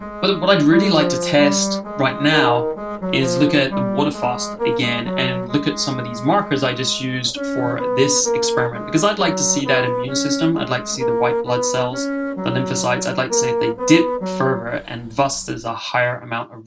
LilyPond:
\new Staff \with { instrumentName = "bassoon" } { \time 4/4 \tempo 4 = 131 gis4. g8 f4 g4 | gis4 dis4 gis8 fis8 f4 | g4 gis4 ais8 gis8 fis4 | gis1 |
cis'4 b4 ais4 gis4 | fis4 b4 cis'4 gis4 | ais4 b4 cis'4 fis4~ | fis4 ais4 b4 fis4 | }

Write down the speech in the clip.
But what I'd really like to test right now is look at the water fast again and look at some of these markers I just used for this experiment because I'd like to see that immune system. I'd like to see the white blood cells, the lymphocytes. I'd like to see if they dip further and thus there's a higher amount of